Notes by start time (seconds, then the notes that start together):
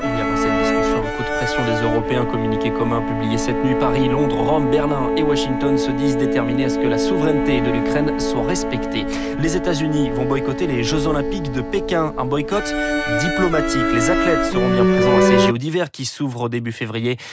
0.00 A3 C#4 A4 E5
1.02 D4 F#5
2.02 A3 C#4 E5
12.49 D4 F#5
13.51 C#4 E4 E5
14.51 F#3 F#4 D5
15.01 G3 B4